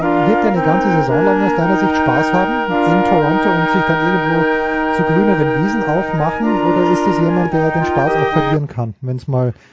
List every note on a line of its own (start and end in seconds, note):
0.00 0.54 D4
0.00 0.54 F4
0.00 8.04 A#4
0.00 0.55 F5
0.54 1.07 C4
0.54 1.05 D#4
0.54 1.09 G5
1.05 1.60 A#3
1.05 1.58 D4
1.05 1.60 G#5
1.60 2.68 D#4
1.60 2.68 G5
2.68 3.21 D4
2.68 3.22 F4
2.68 3.21 F5
3.21 4.29 D#4
3.21 6.43 D#4
3.21 6.15 G5
4.29 5.90 D#3
5.90 6.41 D#4
6.16 6.42 G#5
6.41 7.48 D4
6.41 7.50 F4
6.41 7.22 A#5
7.27 7.51 G#5
7.49 8.03 D#4
7.49 7.78 D#4
7.49 8.57 G5
7.78 8.05 F4
8.04 8.30 D#3
8.04 8.32 G4
8.04 8.57 D#5
8.31 8.57 D#4
8.31 8.57 G#4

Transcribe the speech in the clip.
wird er eine ganze Saison lang aus deiner Sicht Spaß haben in Toronto und sich dann irgendwo zu grüneren Wiesen aufmachen? Oder ist das jemand, der den Spaß auch verlieren kann, wenn es mal